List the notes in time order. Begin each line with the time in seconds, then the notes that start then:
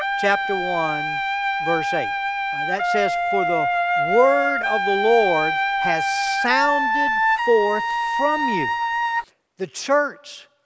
0.00 G5
2.78 F5
4.62 G5
6.48 A5
7.37 A#5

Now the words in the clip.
chapter 1, verse 8. Uh, that says, For the word of the Lord has sounded forth from you. The church